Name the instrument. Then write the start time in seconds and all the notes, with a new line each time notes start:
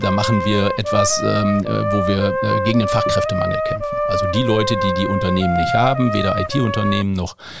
flute
0.00 C5
0.84 D5
1.07 D#5
1.64 D5
2.19 C5
2.72 D5
3.24 D#5
3.79 D5
4.33 C5
5.40 F5
5.94 D#5
6.50 C#5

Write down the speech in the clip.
Da machen wir etwas, ähm, äh, wo wir äh, gegen den Fachkräftemangel kämpfen. Also die Leute, die die Unternehmen nicht haben, weder IT-Unternehmen noch